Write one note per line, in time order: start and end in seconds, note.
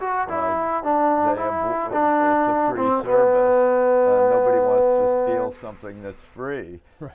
0.00 0.28 F#4
0.28 0.83 E4
0.83 1.36 D4
1.36 1.91 E4
1.92 2.75 D4
2.76 3.04 C4
3.04 5.52 B3